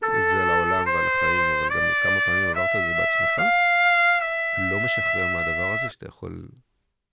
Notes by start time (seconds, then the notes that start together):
0.02 A4
0.86 C5
1.69 D5
2.55 E5
3.38 F5
4.20 E5